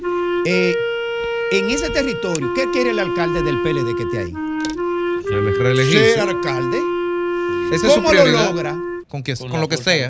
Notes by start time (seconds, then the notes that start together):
0.00 F4
0.47 A#4
2.39 F4
4.30 D#4
4.74 F4
5.23 G4
6.16 F4